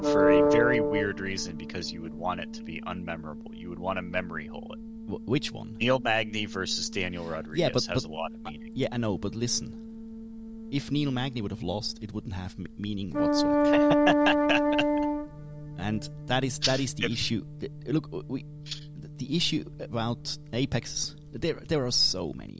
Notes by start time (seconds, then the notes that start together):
0.00 D3
1.05 A3
13.12 D4
15.26 D3